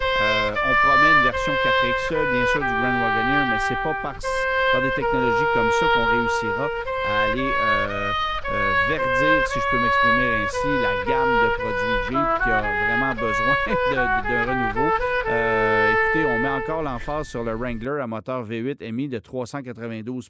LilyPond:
\new Staff \with { instrumentName = "oboe" } { \time 4/4 \tempo 4 = 114 c''4 d''4. c''4. | b'4 g'2. | c''4. ais'2~ ais'8~ | ais'4 c''4 cis''4 dis''4 |
cis''4 c''4 cis''2 | b'4 ais'4 b'4 e'8 fis'8 | gis'4 cis''4 b'8 fis'8 gis'8 g'8 | a'8 b'8 a'2. | }